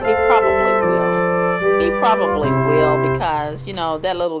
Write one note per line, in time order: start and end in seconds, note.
0.00 0.41 A3
0.00 1.60 A4
0.00 1.61 C5
0.00 0.41 F5
0.41 0.81 G3
0.41 0.81 E5
0.81 1.60 F3
0.81 2.41 D5
1.60 2.40 G3
1.60 2.20 G4
1.60 2.42 B4
2.21 2.41 F4
2.41 3.22 C3
2.41 3.21 E4
2.41 3.22 G4
2.41 3.23 C5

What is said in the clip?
He probably will. He probably will because, you know, that little